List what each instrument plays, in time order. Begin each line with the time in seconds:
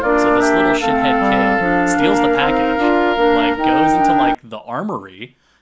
0.00 bassoon A#3, clarinet D4, oboe F4, flute D5
0.39 oboe G4, flute E5
0.79 bassoon A3, clarinet C4, oboe A4, flute F5
1.19 bassoon G3
1.58 bassoon F3, clarinet D4
1.98 bassoon A#3, oboe A#4
2.37 bassoon C4, clarinet D#4
2.77 bassoon D4, clarinet F4
3.16 bassoon A#3, clarinet D4
3.56 bassoon D#4, clarinet D#4, flute G5
3.95 clarinet D4